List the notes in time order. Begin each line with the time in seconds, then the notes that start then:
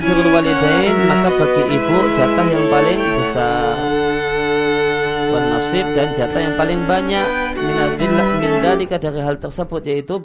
0.00 C#4 E4 C#5 G#5
0.41 A#3 C#4 F#5
0.82 F#3 F#4 A#4 E5
1.25 B3 B4 D#5
1.68 G#3 E4 E5
2.51 A3 A4 C#5
2.96 C#5 G5
3.17 F#5
3.35 D3 D4 A4
6.32 D4
6.72 C#4
7.12 B3 B4 G5
7.55 A3 F#4 F#5
7.98 G3 B4 E5
8.39 A3 C#4 A4
8.63 G4